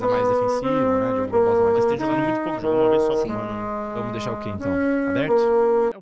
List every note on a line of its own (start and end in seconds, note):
0.00 0.61 B3
0.61 1.27 C4
1.31 1.97 A#3
1.98 2.61 D#4
2.61 3.27 D#3
3.27 4.59 G#3
4.59 5.24 C#4
5.27 5.92 A#3